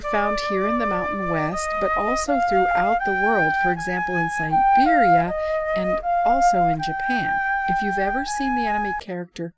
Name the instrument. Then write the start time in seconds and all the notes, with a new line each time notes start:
flute
0.02 D5
1.51 D#5
2.26 F5
2.99 G5
3.75 G#5
4.50 G5
4.85 F5
5.26 D#5
6.01 F5
6.78 G5
8.25 G#5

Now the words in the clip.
found here in the Mountain West, but also throughout the world, for example, in Siberia and also in Japan. If you've ever seen the anime character